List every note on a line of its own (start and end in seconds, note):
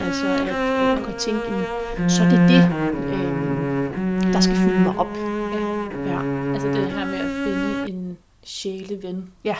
0.00 0.47 C#4
0.49 0.98 C4
0.98 1.96 A#3
1.97 2.70 F3
2.70 2.92 D#3
2.92 3.91 C#3
3.95 4.92 F#3
4.92 5.90 G#3
5.93 6.90 C#3
6.90 7.87 C#4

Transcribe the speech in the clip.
Altså at, at og kan tænke, jamen, så er det det, øhm, der skal fylde mig op. Ja. Ja. Altså det her med at finde en sjæleven Ja.